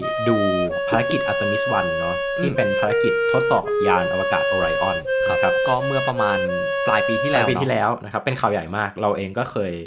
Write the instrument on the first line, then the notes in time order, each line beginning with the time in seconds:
clarinet
0.00 D#5
0.69 C#5
2.54 C5
2.88 A#4
3.63 G#4
3.95 C#5
5.04 C5
5.77 C#5
6.14 C5
6.47 C#5